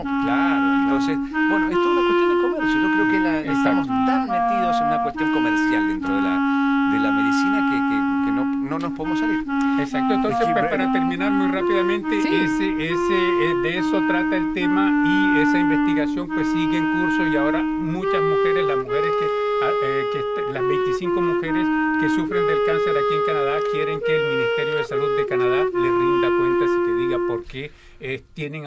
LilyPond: \new Staff \with { instrumentName = "clarinet" } { \time 4/4 \tempo 4 = 70 cis'4. dis'8 f'4 dis'4 | cis'8 c'8 ais4 dis'4 cis'4~ | cis'2~ cis'8 dis'8 cis'8 c'8 | ais8 c'8 cis'8 f'8 dis'4 f'4 |
dis'4 d'2 dis'4~ | dis'4 g'4 gis'2 | fis'8 f'8 dis'4 gis'2 | ais'4 gis'8 fis'8 f'2 | }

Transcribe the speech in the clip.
No, claro, entonces, bueno, es toda una cuestión de comercio. Yo creo que la, estamos tan metidos en una cuestión comercial dentro de la, de la medicina que, que, no, no nos podemos salir. Exacto, entonces pues, para terminar muy rápidamente, ese, ese, eh, de eso trata el tema y esa investigación pues sigue en curso y ahora muchas mujeres, las mujeres que, ah, eh, que las 25 mujeres que sufren del cáncer aquí en Canadá quieren que el Ministerio de Salud de Canadá les rinda cuentas y que diga por qué eh, tienen